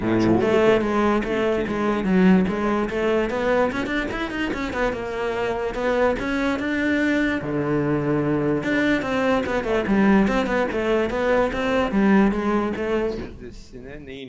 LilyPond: \new Staff \with { instrumentName = "cello" } { \time 4/4 \tempo 4 = 146 a,4 a4 gis4 a4 | gis4 fis4 gis4 a4 | b4 cis'8 d'8 e'8 dis'8 cis'8 b8 | ais2 b4 cis'4 |
d'2 d2~ | d4 d'4 c'4 b8 a8 | g4 c'8 b8 a4 b4 | c'4 g4 gis4 a4 | }